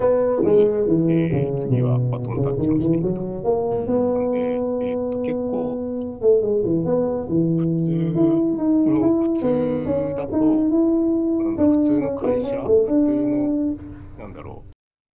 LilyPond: \new Staff \with { instrumentName = "tuba" } { \time 4/4 \tempo 4 = 140 b4 gis4 e4 cis4 | b,4. cis8 dis8 e8 fis4 | ais4 b2.~ | b2~ b8 a8 gis8 e8 |
b4 e2 e'4 | dis'4 e'4 b4 cis'4 | dis'4 e'2 d'4 | cis'8 b8 cis'8 a8 d'2 | }